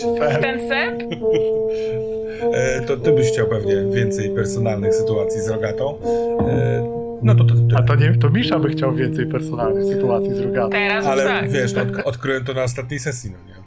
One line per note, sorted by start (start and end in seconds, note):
0.00 1.20 A#3
1.21 2.39 A3
2.39 2.99 A#3
3.02 3.62 A3
3.63 4.81 G3
4.81 6.01 A3
6.03 7.21 A#3
7.21 8.41 A#2
8.41 9.61 D#3
9.61 12.01 G3